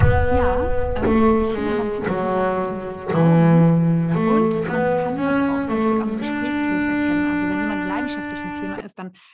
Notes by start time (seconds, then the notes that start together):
0.00 B3
1.05 A3
1.54 G#3
2.07 F#3
3.13 E3
4.14 A3
4.68 B3
5.17 C#4
5.68 A3
6.20 D4